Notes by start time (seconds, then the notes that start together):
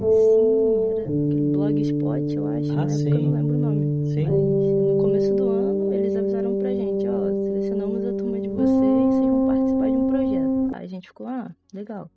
0.00 A3
1.05 D3
4.28 G3
8.57 C4